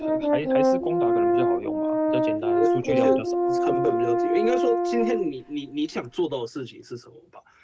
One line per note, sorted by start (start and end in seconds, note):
0.00 0.20 D#4
0.21 0.41 D4
0.44 0.80 C4
0.80 1.61 F4
1.62 2.41 D#4
2.41 2.82 F4
2.85 3.22 C4
3.22 5.35 F4